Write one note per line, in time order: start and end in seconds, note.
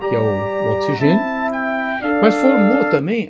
0.00 0.99 G3
0.00 0.99 G4
0.00 0.99 D5
0.00 1.00 A#5
0.99 1.99 C4
0.99 1.99 E4
0.99 1.99 E5
0.99 1.50 A5
1.51 2.01 G5
2.00 2.99 D4
2.00 2.99 A4
2.00 2.99 D5
2.00 2.99 F5